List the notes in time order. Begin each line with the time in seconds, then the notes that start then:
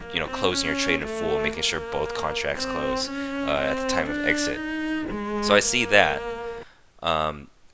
0.00 A#3
0.27 C4
0.50 C#4
1.03 A3
1.53 A#3
2.55 C4
3.05 C#4
3.56 C4
4.06 D4
4.54 D#4
5.11 G#3
5.60 A#3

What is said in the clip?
you know closing your trade in full, making sure both contracts close uh, at the time of exit. So I see that. Um,